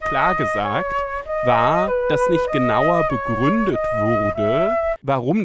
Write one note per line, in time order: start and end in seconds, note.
0.00 0.62 D#5
0.62 1.24 C#5
1.25 1.87 D#5
1.87 2.47 B4
2.47 3.09 D#5
3.09 3.71 C#5
3.71 4.33 D#5
4.34 4.96 E5